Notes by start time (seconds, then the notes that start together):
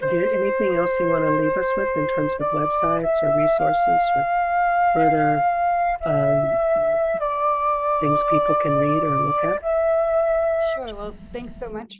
0.00 C5
2.39 D5
3.02 E5
3.58 F5
6.00 E5
7.19 D5
9.62 E5